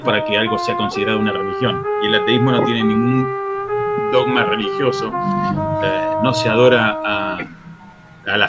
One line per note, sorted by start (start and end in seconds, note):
0.00 0.45 D#4
0.45 0.91 F4
0.94 1.83 G4
1.83 2.76 G#4
2.79 3.68 G4
3.68 4.60 G#4
4.62 5.08 G4
5.11 5.55 F4
5.55 7.39 D#4